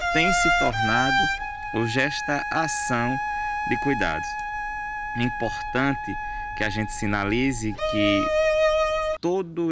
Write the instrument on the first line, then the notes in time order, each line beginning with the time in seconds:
violin
0.00 F5
0.72 G5
1.39 G#5
7.78 D#5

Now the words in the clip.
tem se tornado o gesta ação de cuidados. É importante que a gente sinalize que todo